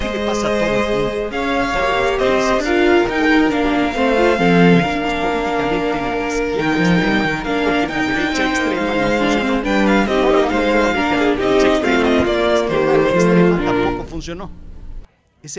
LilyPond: <<
  \new Staff \with { instrumentName = "violin" } { \time 4/4 \tempo 4 = 137 dis''2. f''4~ | f''4 dis''4 f''4 g''4 | f''1~ | f''2. g''4~ |
g''4 f''4 g''2 | f''2 g''8 f''8 dis''4 | f''2 dis''4 f''8 dis''8 | d''4 c''2 ais'4 | }
  \new Staff \with { instrumentName = "violin" } { \time 4/4 c''2. cis''4~ | cis''4 c''4 ais'2~ | ais'4 c''4 a'4 ais'4~ | ais'1~ |
ais'2. c''4~ | c''2 b'4 g'4 | c''4 ais'8 gis'8 g'4 f'4~ | f'4 g'4 f'2 | }
  \new Staff \with { instrumentName = "viola" } { \time 4/4 gis'1 | g'2 f'4 dis'4 | d'4 c'8 f'8 c'4 d'4~ | d'2. dis'4~ |
dis'4 d'4 dis'2~ | dis'4 d'8 c'8 d'4 dis'4~ | dis'4 d'4 dis'4 c'4 | ais4. a16 g16 a4 d'4 | }
  \new Staff \with { instrumentName = "cello" } { \time 4/4 gis2. cis'4 | ais4 c'4 d'4 dis'4 | ais4 a4 f4 ais4~ | ais2. dis8 f8 |
g8 dis8 ais4 dis'8 d'8 c'8 ais8 | gis2 g4 c'8 ais8 | gis4 ais4 c'4 a4 | ais4 dis4 f4 ais,4 | }
>>